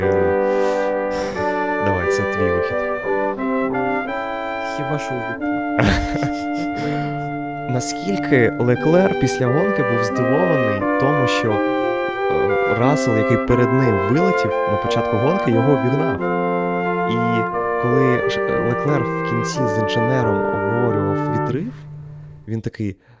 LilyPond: <<
  \new Staff \with { instrumentName = "trumpet" } { \time 4/4 \tempo 4 = 89 g'2 d''2~ | d''4 e''8 f''8 g''2 | f''1~ | f''4 g''4 d''4 dis''4 |
d''4 g''4. f''8 e''4 | c''4 f''8 g''2~ g''8 | f''2 d''2 | c''4 d''4 ais'4 a'4 | }
  \new Staff \with { instrumentName = "horn" } { \time 4/4 d'2 a'4 b'8 c''8 | d''8 b'8 g'4 a'2~ | a'1~ | a'4 g'4 b'4 c''4 |
b'4 c''4 b'4 c''4 | g'4 c''4 d''4 c''8 g'8 | a'2 ais'2~ | ais'4 a'4. g'4 fis'8 | }
  \new Staff \with { instrumentName = "trombone" } { \time 4/4 b2 d'4 g'4~ | g'8 d'8 c'8 d'8 e'2 | d'1~ | d'2 g'2 |
f'4 g'2. | e'4 f'2 e'4 | c'4 f'2 g'4~ | g'4 d'2. | }
  \new Staff \with { instrumentName = "tuba" } { \time 4/4 g2 fis4 g8 a8 | b8 g8 c'4 cis'2 | d'2 d2 | d'4 b4 g4 c'4 |
d'4 dis'8 f'8 g'4 c'4~ | c'8 ais8 a4 ais4 c'4 | f2 ais8 a8 g8 f8 | e4 fis4 g4 d4 | }
>>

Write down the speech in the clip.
е, Давай, це твій вихід. Хіба що у вікно. Наскільки Леклер після гонки був здивований тому, що е, Рассел, який перед ним вилетів на початку гонки, його обігнав. І коли е, Леклер в кінці з інженером обговорював відрив, він такий: